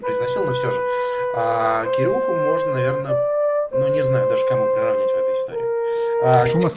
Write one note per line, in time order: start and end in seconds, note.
0.01 1.82 B4
1.82 3.04 C5
3.08 3.69 D5
3.71 5.51 C5
5.51 6.73 A#4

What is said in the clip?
произносил, но все же. А Кирюху можно, наверное, ну не знаю даже кому приравнять в этой истории. А, Почему у нас